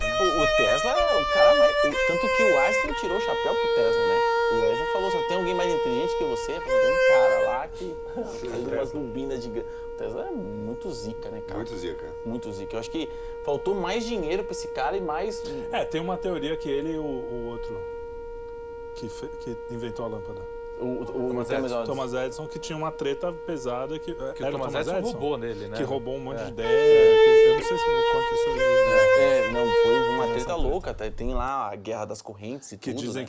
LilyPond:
\new Staff \with { instrumentName = "violin" } { \time 4/4 \tempo 4 = 63 dis''4 d''4 c''4 ais'4~ | ais'2. c''4 | ais'1~ | ais'1~ |
ais'1~ | ais'1~ | ais'1 | a'4 ais'4 c''4 ais'4 | }